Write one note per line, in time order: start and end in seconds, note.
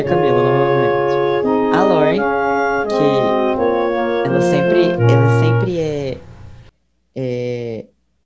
0.00 1.42 C#3
0.00 1.42 F4
0.00 3.18 G#4
0.00 1.43 C#5
1.42 2.13 C4
1.42 2.12 D#4
1.42 2.14 D#5
2.13 2.83 C#4
2.13 2.85 C#4
2.13 2.85 F5
2.83 3.54 G#3
2.83 3.91 C4
2.83 3.56 D#5
3.24 3.57 F#4
3.56 4.27 A#3
3.56 5.69 F4
3.56 4.27 C#5
3.91 4.61 A#3
4.27 4.97 F3
4.27 4.97 C5
4.61 4.96 A3
4.97 5.68 A#2
4.97 5.68 C#4
4.97 5.68 A#4